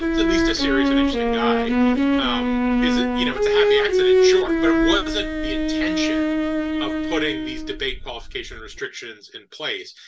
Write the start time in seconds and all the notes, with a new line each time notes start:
0.00 E4
0.58 C#4
1.13 A#3
1.68 B3
1.95 C#4
2.22 B3
3.34 G#4
3.88 F#4
4.46 E4
5.00 D#4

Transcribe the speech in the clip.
is at least a serious and interesting guy um is it you know it's a happy accident sure but it wasn't the intention of putting these debate qualification restrictions in place.